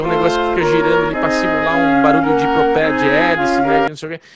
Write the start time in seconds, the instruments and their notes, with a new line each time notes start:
0.00 bassoon A3, clarinet F4, oboe C5, flute F5
0.58 bassoon A#3, oboe A#4, flute C#5
1.11 bassoon C4, clarinet D#4, oboe G#4, flute D#5
1.68 bassoon C#4, clarinet C#4, flute F5
2.22 bassoon A#3, oboe A#4, flute F#5
2.78 bassoon C4, clarinet D#4, oboe G#4, flute G#5
3.35 bassoon C#4, clarinet F4, flute F5
3.63 clarinet G4, oboe A#4